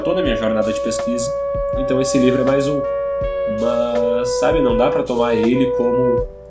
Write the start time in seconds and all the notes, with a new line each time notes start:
0.00 C#5
3.91 B4
5.12 A#4
5.52 B4